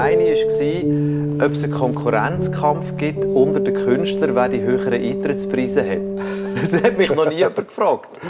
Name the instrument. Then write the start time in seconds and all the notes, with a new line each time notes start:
tuba
0.00 A3
0.78 D3
2.36 F#3
3.15 G3